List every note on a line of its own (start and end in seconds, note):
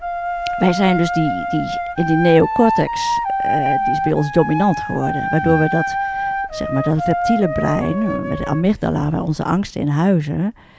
0.00 1.95 F5
1.95 2.39 G5
2.39 2.83 A5
2.85 3.24 A#5
3.24 4.11 G5
4.14 4.99 G#5
4.99 6.49 G5
6.49 6.92 D#5
6.97 7.40 F5
7.40 7.80 D#5
7.80 8.67 C#5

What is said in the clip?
wij zijn dus die, die, in die neocortex, eh, die is bij ons dominant geworden. Waardoor we dat, zeg maar, dat reptiele brein, met de amygdala, waar onze angsten in huizen,